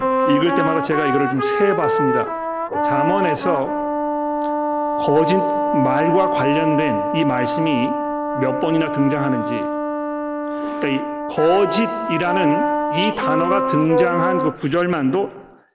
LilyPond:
\new Staff \with { instrumentName = "trombone" } { \time 4/4 \tempo 4 = 132 c'4 cis'4 fis'4 gis'4 | a'4 e'4 d'4. cis'8 | d'1~ | d'1~ |
d'1~ | d'1~ | d'4 e'2 d'4~ | d'4 c'4. b8 c'4 | }